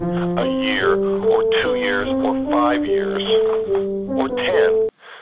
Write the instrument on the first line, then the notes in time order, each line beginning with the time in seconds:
tuba
0.00 F3
0.40 C4
0.81 G3
1.22 A3
1.63 B3
2.04 C4
2.45 D4
2.86 G3
3.26 A3
3.66 G3
4.07 C4
4.29 B3
4.50 A3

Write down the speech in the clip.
a year or two years or five years or ten